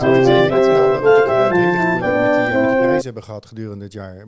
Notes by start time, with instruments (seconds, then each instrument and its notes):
0.00 tuba C3, horn E4 G4, clarinet C5
0.23 horn F4, clarinet D5
0.49 tuba C4, horn G4 C5, clarinet E5
0.74 tuba B3
1.01 tuba A3, horn A4, clarinet F5
1.26 tuba G3, horn G4, clarinet E5
1.49 tuba F3, horn F4, clarinet A5
1.76 horn E4
2.00 tuba B3, horn D4 D5, clarinet G5
2.51 tuba C4, horn E4 C5
2.78 horn F4